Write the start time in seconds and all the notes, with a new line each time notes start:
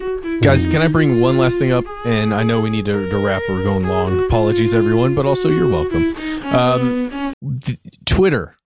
0.00 F#4
0.23 E4
0.48 D#4
0.93 F4
1.85 G#4
2.93 A#4
3.83 G#4
4.06 F#4
4.29 F4
5.22 F#4
5.90 E4
6.17 D#4
6.42 C#4
6.62 B3
7.11 C#4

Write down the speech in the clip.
Guys, can I bring one last thing up? And I know we need to, to wrap. We're going long. Apologies, everyone, but also you're welcome. Um, th- Twitter.